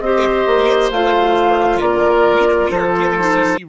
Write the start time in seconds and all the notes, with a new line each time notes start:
0.00 C4 G4 C5 D#5
0.46 A#3
0.90 A3 F4 F5
1.80 A#3 A#4 D5
2.70 F3 A4 C5
3.17 D#4